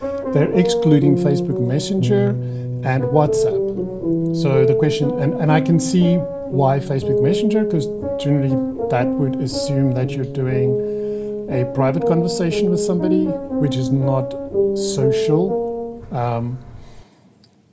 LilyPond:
\new Staff \with { instrumentName = "tuba" } { \time 4/4 \tempo 4 = 120 cis'8 c'8 ais4 f4 fis4 | b,2 b8 a8 g8 fis8 | e4 a4 b4 c'4 | cis'4 fis4 gis2 |
cis'4 c'8 ais8 c'4 cis'4 | cis4 gis2 cis'8 c'8 | ais4 gis4 dis'8 cis'8 c'4 | cis'4 g4 a4 ais4 | }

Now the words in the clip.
they're excluding Facebook Messenger and WhatsApp. So the question, and, and I can see why Facebook Messenger, because generally that would assume that you're doing a private conversation with somebody, which is not social. Um,